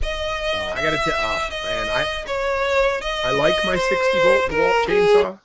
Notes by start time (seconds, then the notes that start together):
0.02 D#5
0.75 E5
1.50 D#5
2.26 C#5
3.01 D#5
3.74 C5
4.49 A#4
4.89 G#4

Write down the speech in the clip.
So I got to tell, oh man, I I like my 60 volt DeWalt chainsaw.